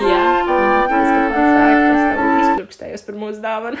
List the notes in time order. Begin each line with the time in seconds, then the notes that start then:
0.00 F4 C5 A5
0.46 B3 D5 G5
0.88 C#4 E4 A4
1.30 D4 F#5
1.93 G5
2.13 C#4 E4 A5